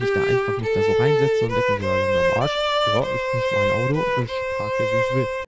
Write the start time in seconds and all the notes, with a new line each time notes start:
0.00 G4
0.63 A4
1.48 B4
1.81 C5
2.40 D5
3.02 C5
3.94 B4
4.27 C5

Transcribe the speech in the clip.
ich da einfach mich da so reinsetze und denke mir so, ja, leck mir am Arsch, ja, ist nicht mein Auto, ich park ja, wie ich will.